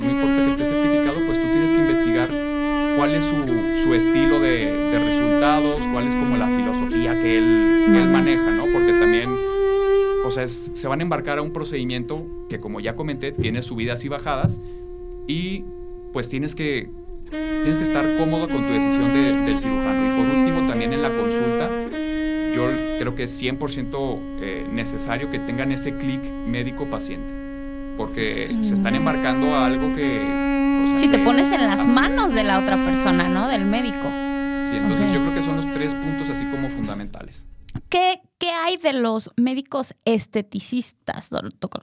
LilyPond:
\new Staff \with { instrumentName = "viola" } { \time 4/4 \tempo 4 = 52 cis'8 d'8 e'4 d'4 e'4 | d'4 b4 e'4. f'8 | g'4 f'2.~ | f'2. dis'4 |
cis'4 c'4 ais4 dis'4 | cis'1~ | cis'4 c'4 cis'2 | c'4 cis'2. | }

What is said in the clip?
No importa que esté certificado, pues tú tienes que investigar cuál es su, estilo de, resultados, cuál es como la filosofía que él, que él maneja, ¿no? Porque también o sea, se van a embarcar a un procedimiento que, como ya comenté, tiene subidas y bajadas y pues tienes que, tienes que estar cómodo con tu decisión del cirujano. Y por último, también en la consulta, yo creo que es 100% eh, necesario que tengan ese clic médico-paciente, porque se están mm. embarcando a algo que... si te pones en las manos de la otra persona, ¿no? Del médico. Sí, entonces yo creo que son los tres puntos así como fundamentales. ¿Qué, ¿Qué, hay de los médicos esteticistas, doctor?